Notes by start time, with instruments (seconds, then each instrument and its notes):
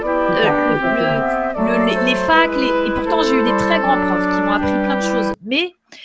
0.00 bassoon B3, clarinet E4, oboe G4, flute D5
0.44 clarinet D4
0.77 clarinet C4, bassoon C4, flute E5
1.15 clarinet B3
1.53 bassoon F#3, clarinet A3, oboe A4, flute D5
1.94 flute C5
2.30 bassoon G#3, clarinet E4, flute B4, oboe B4
3.05 bassoon A3, oboe A4, flute C5
3.44 bassoon G3
3.83 bassoon F#3, clarinet D4, flute D5
4.57 bassoon G3, oboe G4, flute B4
4.97 clarinet E4